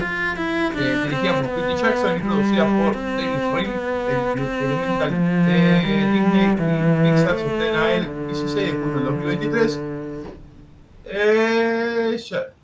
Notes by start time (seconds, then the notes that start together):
0.00 F4
0.36 E4
0.73 D4
1.10 C4
1.44 B3
2.21 G3
2.93 C4
3.65 B3
4.37 C4
5.09 F3
5.84 G3
6.58 E3
7.29 A3
8.04 D3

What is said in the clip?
Eh, dirigida por Peter Jackson y producida por David Rim el Elemental de Disney y Pixar se estrena el 16 de junio del 2023. Eh,